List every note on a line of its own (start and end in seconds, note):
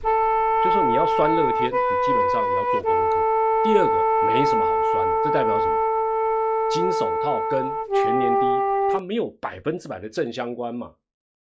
0.03 1.70 A4
1.70 2.82 B4
2.82 7.87 A4
7.87 8.99 G4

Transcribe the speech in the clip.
就说你要酸乐天，你基本上也要做功课。第二个没什么好酸的，这代表什么？金手套跟全年第一，它没有百分之百的正相关嘛？